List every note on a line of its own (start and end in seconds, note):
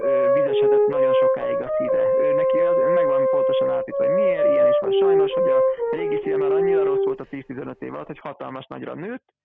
0.00 0.47 C#5
0.47 0.90 G#4
0.90 1.38 C5
1.39 1.63 C#5
1.65 1.88 D#5
1.88 3.88 C5
3.89 4.36 C#5
4.36 4.82 D5
4.82 5.29 G4
5.29 5.77 C5
5.78 5.98 A#4
5.98 6.21 G#4
6.23 7.18 G4